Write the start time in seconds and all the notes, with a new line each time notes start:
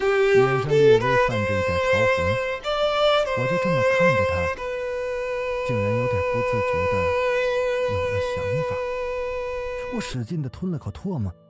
0.00 G4
0.68 A4
1.00 B4
1.30 C5
2.64 D5
3.25 C5
4.57 B4